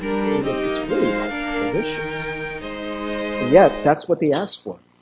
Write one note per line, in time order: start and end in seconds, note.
0.00 0.41 G3
0.00 0.43 D4
0.00 0.23 A#4
0.00 0.43 A#4
0.24 0.43 A4
0.41 0.63 C4
0.41 1.30 D#4
0.41 0.86 G4
0.41 0.87 D#5
0.65 0.87 A#3
0.87 1.30 G#3
0.87 1.29 C5
0.87 1.73 F5
1.29 1.73 A#3
1.29 1.73 D4
1.29 2.60 A#4
1.73 2.61 D#3
1.73 3.92 D#4
1.73 2.60 G5
2.60 3.92 G#3
2.60 3.92 C5
2.60 3.92 D#5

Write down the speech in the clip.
I mean, it's really like malicious. And yet, that's what they asked for.